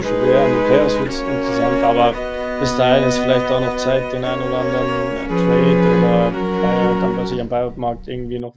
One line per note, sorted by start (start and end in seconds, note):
0.00 1.05 G#3
0.00 1.06 D#4
0.00 1.08 G#4
0.00 1.07 B4
1.06 2.13 A#3
1.06 2.11 C#4
1.06 5.28 F#4
1.06 2.14 C#5
2.12 4.23 B3
2.12 4.24 B3
2.12 4.22 D#5
4.22 5.29 A#3
4.22 7.40 C#4
4.22 5.28 C#5
5.28 6.33 F3
5.28 6.32 G#4
5.28 6.32 B4
6.32 7.38 F#3
6.32 7.37 F#4
6.32 7.37 A#4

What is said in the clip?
schwer. In den Playoffs wird es interessant. Aber bis dahin ist vielleicht auch noch Zeit, den einen oder anderen äh, Trade oder Buyout, dann bei sich am Buyout-Markt irgendwie noch